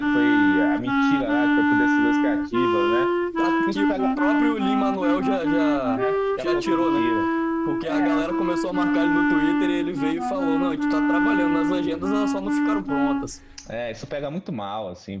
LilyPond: \new Staff \with { instrumentName = "clarinet" } { \time 4/4 \tempo 4 = 145 d'2 cis'4 d'4~ | d'2 f'2 | e'4 d'8 c'8 d'4 c'4 | d'8 c'8 d'4 c'8 g'4 f'8 |
e'2. d'4 | e'4 d'2. | cis'8 b8 cis'4 d'2~ | d'4 cis'4 d'4 cis'4 | }